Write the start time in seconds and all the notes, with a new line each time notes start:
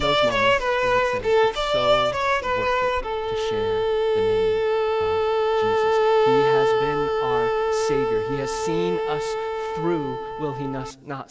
0.00 D5
0.30 C#5
0.59 B4
1.23 A4
1.55 D5
2.12 C#5
2.41 B4
3.02 A4